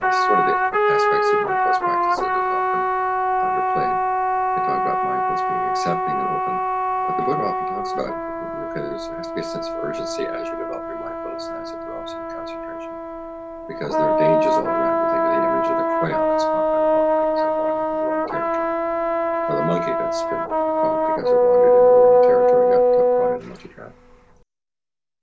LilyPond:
\new Staff \with { instrumentName = "trombone" } { \time 4/4 \tempo 4 = 82 fis'4 gis'4 fis'8 f'8 fis'4~ | fis'1~ | fis'2. e'4~ | e'1~ |
e'2. dis'4 | e'2 dis'2~ | dis'4 e'2. | dis'4 b2. | }